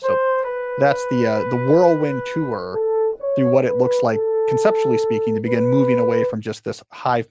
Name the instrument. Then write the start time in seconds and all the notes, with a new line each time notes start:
horn
0.02 C5
0.43 B4
2.72 A4
3.19 C#5
3.65 B4
4.10 A4
5.43 B4